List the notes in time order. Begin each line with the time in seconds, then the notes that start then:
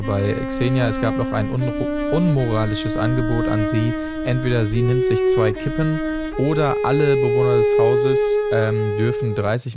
0.00 C4
1.59 D4
2.36 D#4
4.73 F#4
5.55 D#4
6.31 G#4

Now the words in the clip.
bei Xenia. Es gab noch ein unro- unmoralisches Angebot an sie. Entweder sie nimmt sich zwei Kippen oder alle Bewohner des Hauses ähm, dürfen 30